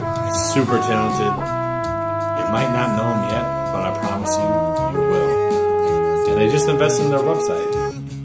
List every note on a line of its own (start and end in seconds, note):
0.00 0.67 E4
0.67 1.37 F#4
1.39 4.21 E4
4.23 4.93 D#4
4.93 7.91 G#4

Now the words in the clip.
super talented. You might not know them yet, but I promise you, you will and they just invest in their website.